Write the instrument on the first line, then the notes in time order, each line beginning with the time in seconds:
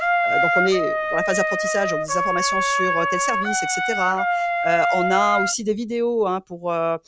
trumpet
0.00 F5
0.71 D#5
2.08 C#5
3.44 F#5
4.16 F5